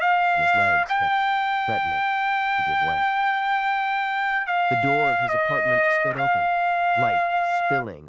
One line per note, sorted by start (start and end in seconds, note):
0.00 0.85 F5
0.88 4.46 G5
4.46 5.28 F5
5.28 6.13 D#5
6.17 7.84 F5